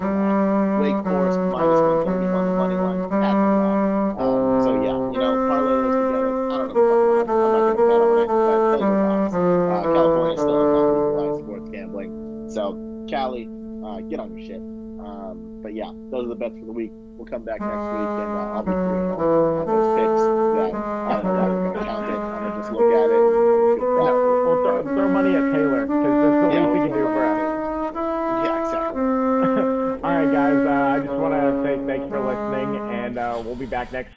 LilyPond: \new Staff \with { instrumentName = "bassoon" } { \time 4/4 \tempo 4 = 58 g4 fis8 e8 fis4 g4 | c4 c'4. ais8 a8 ais8 | a8 g8 f8 e8 d4 a4~ | a1~ |
a4 gis4 fis8 e8 a4 | gis8 fis8 gis4 ais4 b4 | cis'4 d'4 dis'4 e'4 | c'4 cis'4 cis4 gis4 | }